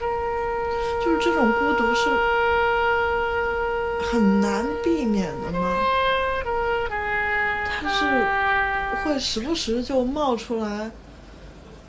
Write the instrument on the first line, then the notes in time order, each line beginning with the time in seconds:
oboe
0.00 A#4
5.53 C5
6.44 A#4
6.89 G#4
7.84 G4